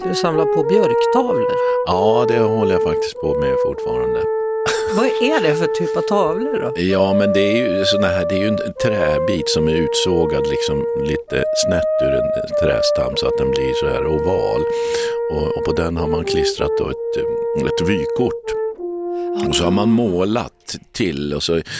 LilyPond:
\new Staff \with { instrumentName = "horn" } { \time 4/4 \tempo 4 = 96 fis'8 gis'8 ais'4 b'4 a'4~ | a'4 b'4 a'2~ | a'2. d''4~ | d''2 c''4 ais'4~ |
ais'2 dis''2 | d''4 ais'2.~ | ais'4. a'8 g'8 a'8 ais'4~ | ais'4. a'8 f'2 | }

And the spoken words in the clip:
till att samla på björktavlor. ja, det håller jag faktiskt på med fortfarande. Vad är det för typ av tavlor då? Ja, men det är ju såna här, det är ju en träbit som är utsågad liksom lite snett ur en trästam så att den blir så här oval. Och, och på den har man klistrat då ett, ett vykort. Och så har man målat till och så